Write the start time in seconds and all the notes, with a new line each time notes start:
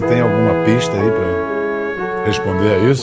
0.00 E3 B3 E4 G#4
0.97 A3 C#4 C#5
1.45 G#3
1.95 F#3 F#4 A4
2.47 E4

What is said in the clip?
tem alguma pista aí para responder a isso?